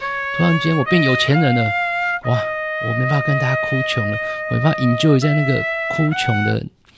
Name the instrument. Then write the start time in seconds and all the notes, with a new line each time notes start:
trumpet
0.00 C#5
0.85 D#5
1.33 F5
2.23 D#5
5.21 E5
6.11 F#5